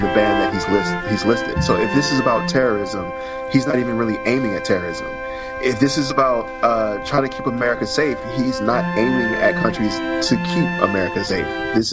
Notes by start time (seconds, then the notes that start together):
0.00 C4 E4 G4 C5
0.27 A#3
0.50 A3 F4 A4 F5
0.79 F3
1.00 C4 C5 G5
1.28 E4
1.53 F3 F4 A5
1.81 G3
2.04 A3
2.35 F3
2.52 E4 G5
2.59 C4
7.92 D4
8.21 E4
8.46 C4
8.71 F3 F4 A5
9.00 G3
9.26 A3
9.46 F3
9.74 C4 E4 G5
10.24 F3 F4 A5
10.79 F4
11.30 E4 G4 G5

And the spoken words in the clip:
the ban that he's list he's listed. So if this is about terrorism, he's not even really aiming at terrorism. If this is about uh, trying to keep America safe, he's not aiming at countries to keep America safe. This